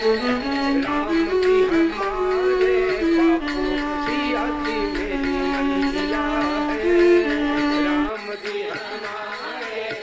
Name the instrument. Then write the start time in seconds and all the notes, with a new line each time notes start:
viola
0.01 A3
0.20 B3
0.42 C#4
0.86 D4
1.08 E4
1.28 F#4
1.70 E4
1.96 G4
2.14 F#4
3.00 E4
3.40 D4
5.09 C#4
5.93 D4
6.83 F4
7.23 D4